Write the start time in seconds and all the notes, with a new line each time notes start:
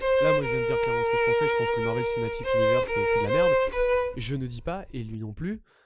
0.00 C5
0.41 A#4
2.43 C5
2.87 A#4
3.27 C5
3.72 B4